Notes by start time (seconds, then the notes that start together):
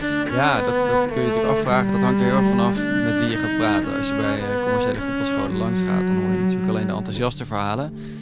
0.00 D4
0.29 C#4
0.55 B3
1.09 A3
1.67 G3
2.76 D4
3.32 D#4
3.83 C#4
4.39 B3
4.98 C#4
5.49 F#3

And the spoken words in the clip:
Ja, dat, dat kun je natuurlijk afvragen. Dat hangt er heel erg vanaf met wie je gaat praten. Als je bij eh, commerciële voetbalscholen langs gaat, dan hoor je natuurlijk alleen de enthousiaste verhalen.